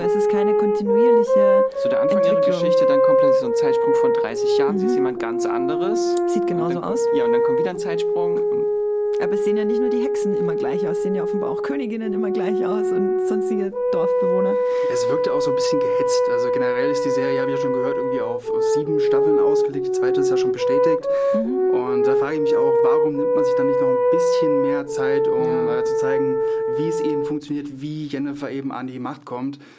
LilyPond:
\new Staff \with { instrumentName = "horn" } { \time 4/4 \tempo 4 = 70 gis'4 ais'8 c''8 cis''4 c''4 | ais'4 gis'8 fis'8 f'2 | ais'4 gis'2.~ | gis'2 fis'2 |
b'1~ | b'4. a'8 gis'4 fis'4 | b'8 cis''8 fis'8 gis'8 ais'4 b'4~ | b'4 a'2. | }